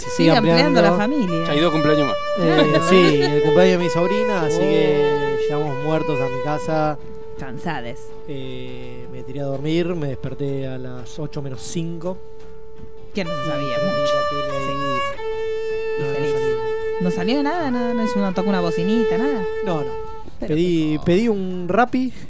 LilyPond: \new Staff \with { instrumentName = "violin" } { \time 4/4 \tempo 4 = 95 b'2 d''2 | cis''4 a'4 b'4 a'4~ | a'4 b'2 a'4~ | a'1~ |
a'1~ | a'4 d''2 cis''4 | a'1 | b'4 a'2. | }